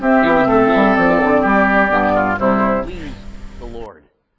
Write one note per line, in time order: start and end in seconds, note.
0.00 0.24 C4
0.00 1.88 C4
0.00 0.48 G4
0.00 0.95 E5
0.25 0.46 B3
0.46 0.69 A3
0.46 1.41 A4
0.75 0.97 G3
0.95 1.20 F3
0.95 2.37 D5
1.22 1.44 D3
1.41 1.91 G3
1.41 2.12 G4
1.88 2.38 G2
1.88 2.35 B3
2.15 2.39 F4
2.37 2.86 C3
2.37 2.84 G3
2.37 2.86 E4
2.37 2.86 C5